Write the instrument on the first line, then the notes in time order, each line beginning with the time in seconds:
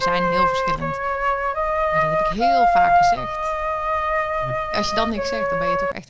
flute
0.00 C5
0.79 C#5
1.54 D#5
2.39 F5
3.15 D#5
5.15 C#5